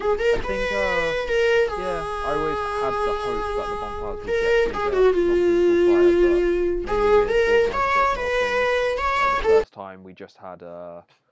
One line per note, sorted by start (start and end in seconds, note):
0.00 0.18 G#4
0.18 0.40 A#4
0.43 1.28 B4
1.28 1.68 A#4
1.68 4.25 G#4
4.27 4.70 A#4
4.73 4.92 G#4
4.92 5.13 F#4
5.13 6.85 F4
6.87 7.28 G#4
7.28 7.71 A#4
7.73 8.15 C#5
8.15 8.97 B4
8.97 9.40 C#5
9.43 9.64 A4